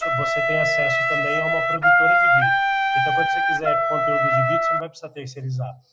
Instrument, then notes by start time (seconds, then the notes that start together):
trumpet
0.01 E5
1.82 F5
2.41 G5
3.64 E5